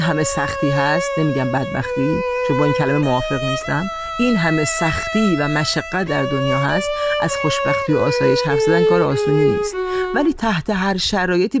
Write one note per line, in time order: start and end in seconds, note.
0.00 1.81 C#5
1.81 3.02 B4
3.02 3.63 D#5
3.63 6.05 E5
6.07 6.67 C#5
6.68 7.28 D5
7.28 7.88 C#5
7.88 8.48 B4
8.48 9.09 A4
9.10 9.71 G#4
9.72 10.33 F#4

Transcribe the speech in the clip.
همه سختی هست نمیگم بدبختی چون با این کلمه موافق نیستم این همه سختی و مشقت در دنیا هست از خوشبختی و آسایش حرف زدن کار آسونی نیست. ولی تحت هر شرایطی